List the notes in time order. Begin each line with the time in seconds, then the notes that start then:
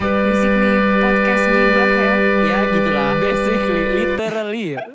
0.00 G3 G4 B4 D5
3.85 F4